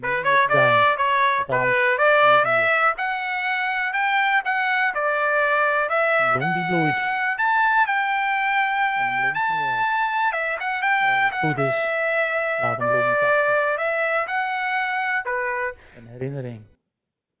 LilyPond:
\new Staff \with { instrumentName = "trumpet" } { \time 4/4 \tempo 4 = 122 b'8 cis''8 d''4 cis''4 b'4 | d''4 e''4 fis''2 | g''4 fis''4 d''2 | e''4 fis''2 a''4 |
g''2. a''4~ | a''4 e''8 fis''8 g''4 fis''8 e''8~ | e''2 d''2 | e''4 fis''2 b'4 | }